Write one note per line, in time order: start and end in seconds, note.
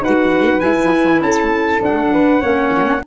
0.00 0.60 D#4
0.00 0.60 F#4
0.00 1.23 B4
0.00 0.60 F#5
0.60 1.80 E4
0.60 1.20 E4
0.60 1.20 G#5
1.20 1.80 C#4
1.20 2.12 A4
1.20 1.82 A5
1.81 2.41 D4
1.81 3.03 F#5
2.12 2.41 B4
2.41 3.02 A#3
2.41 3.01 C#4
2.41 3.00 C#5